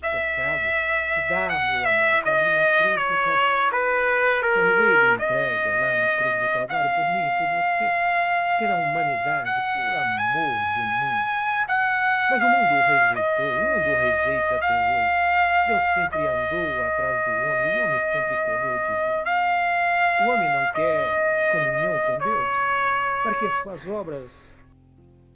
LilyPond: \new Staff \with { instrumentName = "trumpet" } { \time 4/4 \tempo 4 = 81 e''2 fis''8 e''8 dis''4 | cis''4 b'4 ais'4 dis''4~ | dis''4 f''2.~ | f''8. fis''4 gis''2 fis''16~ |
fis''8. f''4 dis''2 f''16~ | f''4.~ f''16 dis''2~ dis''16~ | dis''2 f''2 | dis''2 cis''2 | }